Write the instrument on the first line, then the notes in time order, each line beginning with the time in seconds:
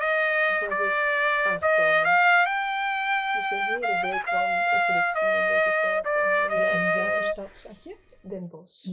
trumpet
0.00 D#5
0.70 D5
1.62 D#5
2.04 F5
2.45 G5
3.82 F5
4.03 G5
4.12 G#5
4.26 F5
5.14 D#5
6.04 D5
6.49 D#5